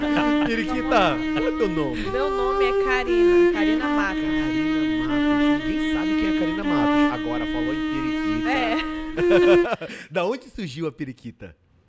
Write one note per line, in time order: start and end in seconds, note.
0.00 0.50 D4
0.51 2.04 D#4
2.04 3.06 G4
3.07 3.53 F4
3.53 3.79 D#4
3.81 4.06 D4
4.09 5.08 D#4
5.08 5.59 D4
5.59 6.61 D#4
6.63 7.12 D4
7.12 9.15 D#4
9.17 9.66 F4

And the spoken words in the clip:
Periquita, qual é o teu nome? Meu nome é Karina, Karina Matos. Karina Matos. Ninguém sabe quem é Karina Matos. Agora falou em periquita. É. da onde surgiu a periquita?